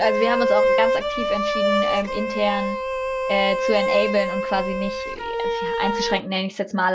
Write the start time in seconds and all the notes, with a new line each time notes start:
0.00 C5
1.00 D5
2.05 C5
5.18 A#4